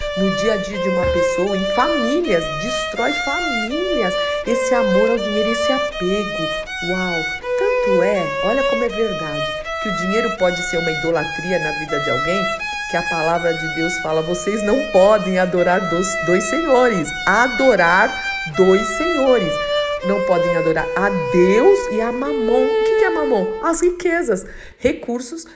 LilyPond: \new Staff \with { instrumentName = "violin" } { \time 4/4 \tempo 4 = 81 d''4 c''4 d''4 dis''4 | f''4 d''4 c''4 d''4 | dis''4 fis''4 b'4 cis''4 | dis''4 e''4 fis''4 gis''4 |
e''4 gis''4 fis''4 dis''4~ | dis''4 e''2 fis''4 | g''4 e''4 d''4 c''4 | b'2 a'2 | }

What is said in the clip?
no dia a dia de uma pessoa, em famílias, destrói famílias. Esse amor ao dinheiro, esse apego. Uau, tanto é, olha como é verdade, que o dinheiro pode ser uma idolatria na vida de alguém, que a palavra de Deus fala: vocês não podem adorar dois, dois senhores. Adorar dois senhores. Não podem adorar a Deus e a Mamon. O que é Mamon? As riquezas, recursos